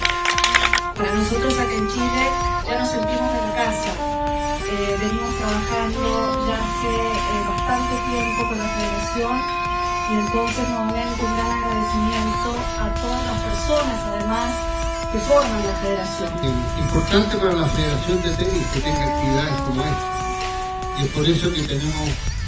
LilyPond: \new Staff \with { instrumentName = "trombone" } { \time 4/4 \tempo 4 = 91 f'4. gis'8 g'4 f'4 | dis'2 d'4 g'4~ | g'4 c'4 f'2~ | f'4 e'4 f'2 |
e'4 f'2 e'4~ | e'1~ | e'1~ | e'8 d'4 cis'8 fis'2 | }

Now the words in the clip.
Para nosotros acá en Chile ya nos sentimos en la casa. Eh, venimos trabajando ya hace eh, bastante tiempo con la federación y entonces nuevamente un gran agradecimiento a todas las personas además que forman la federación. Importante para la Federación de Tenis que tenga actividades como esta. Y es por eso que tenemos